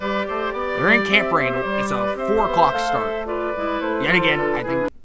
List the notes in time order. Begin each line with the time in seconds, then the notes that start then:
0.00 G3 G4 B4 D5
0.28 A3 C5
0.52 B3 D5
0.84 G3
1.09 C4 E5
1.39 C5
1.62 G3 D5
1.90 B4
2.14 C4 C5 E5
2.45 B3
2.71 A3 A4 F5
2.97 E5
3.25 F4 B4 D5
3.56 G#3 E4
3.80 A3 C5
4.05 F3 F4 A4
4.36 D3 B4
4.62 E3 E4 G#4
4.78 D4